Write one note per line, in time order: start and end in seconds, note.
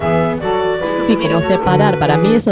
0.00 0.39 E3
0.00 0.41 B3
0.00 0.41 G#4
0.00 0.38 E5
0.39 0.82 F#3
0.39 0.81 F#4
0.39 0.79 A4
0.39 1.20 D5
0.79 1.19 G#3
0.79 1.41 E4
0.79 1.40 B4
1.19 1.60 A3
1.19 1.61 C#5
1.41 1.51 F#4
1.41 2.03 A4
1.51 1.61 G4
1.61 2.03 D3
1.61 2.04 F#4
1.61 2.41 B4
2.03 2.41 E3
2.03 2.21 E4
2.03 2.41 G#4
2.21 2.41 D4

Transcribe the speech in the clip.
Eso Sí, primero. como separar, para mí eso